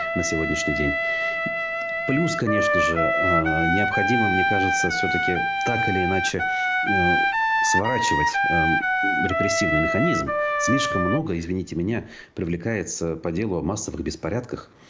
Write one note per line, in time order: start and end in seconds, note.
0.00 2.44 E5
2.45 2.94 D5
2.95 3.43 E5
3.44 3.91 F#5
3.91 4.89 G5
4.89 5.35 F#5
5.35 6.32 G5
6.38 6.86 F#5
6.86 7.32 G5
7.32 7.81 A5
7.83 8.32 A#5
8.33 8.81 G5
8.81 9.29 F#5
9.29 10.26 E5
10.26 11.23 D5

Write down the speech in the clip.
на сегодняшний день. Плюс, конечно же, э, необходимо, мне кажется, все-таки так или иначе э, сворачивать э, репрессивный механизм. Слишком много, извините меня, привлекается по делу о массовых беспорядках,